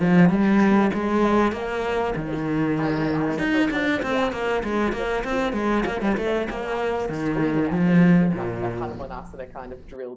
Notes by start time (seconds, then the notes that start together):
0.00 F3
0.29 G3
0.93 G#3
1.52 A#3
2.15 D#3
3.38 D#4
3.70 D4
4.02 C4
4.32 A#3
4.63 G#3
4.92 A#3
5.24 C4
5.53 G#3
5.85 A#3
6.01 G3
6.17 A3
6.49 A#3
7.09 D#3
7.70 F3
8.33 A#2